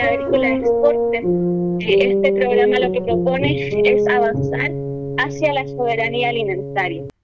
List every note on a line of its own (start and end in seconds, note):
0.00 0.31 C#4
0.32 0.62 C4
0.62 1.23 A#3
1.23 1.84 F3
1.87 2.49 G3
2.49 2.79 G#3
2.80 3.09 F#3
3.09 3.40 F3
3.42 3.71 C#3
3.71 4.32 G#3
4.33 7.10 C#3